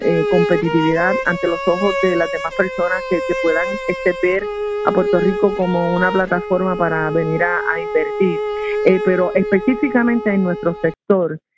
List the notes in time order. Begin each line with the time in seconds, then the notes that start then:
0.01 G#4
0.63 A#4
0.94 C5
1.25 C#5
2.50 C5
4.38 G#4
5.61 A#4
6.28 G#4